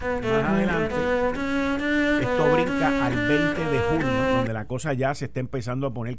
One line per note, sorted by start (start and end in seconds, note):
0.01 0.23 B3
0.23 0.45 A3
0.46 0.68 G3
0.71 0.90 A3
0.90 1.35 B3
1.35 1.79 C#4
1.79 2.22 D4
2.22 2.67 B3
2.67 3.11 C#4
3.13 3.56 D4
3.56 4.00 A#3
4.01 4.46 C4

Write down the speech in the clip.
más adelante, esto brinca al 20 de junio, donde la cosa ya se está empezando a poner